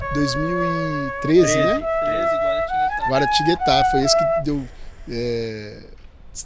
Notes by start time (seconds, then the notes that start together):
0.00 C#5
1.35 D#5
1.80 E5
2.67 F#5
2.88 G#5
3.00 A5
3.12 G#5
3.58 F#5
4.03 E5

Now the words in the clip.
2013, né? 13, Guaratinguetá. Guaratinguetá, foi esse que deu é,